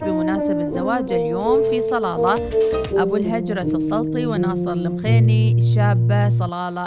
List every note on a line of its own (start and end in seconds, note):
0.00 0.35 D#4
0.35 0.71 D4
0.74 1.08 C4
1.08 1.44 A#3
1.44 2.15 A3
2.15 2.51 A#3
2.51 2.87 A3
2.90 3.23 G3
3.23 3.59 F3
3.62 4.33 D#3
4.33 5.05 F3
5.05 6.49 A#2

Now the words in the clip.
بمناسبة زواجه اليوم في صلالة. أبو الهجرس السلطي وناصر المخيني الشابة صلالة